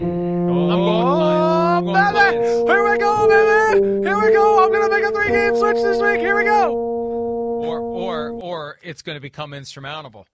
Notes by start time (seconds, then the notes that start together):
0.00 F3
2.11 A#3
3.17 A3
3.67 G3
4.19 A3
5.26 A#3